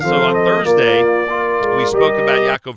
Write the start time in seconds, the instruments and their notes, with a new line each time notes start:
0.00 tuba F3, trombone C4, horn A4, trumpet F5
0.33 trumpet D#5
0.63 trombone A#3, tuba A#3, horn F4, trumpet D5
1.29 trombone F4, horn A#4
1.60 tuba G#3
1.92 tuba G3, trombone G4, trumpet D#5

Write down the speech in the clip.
so on Thursday, we spoke about Yaakov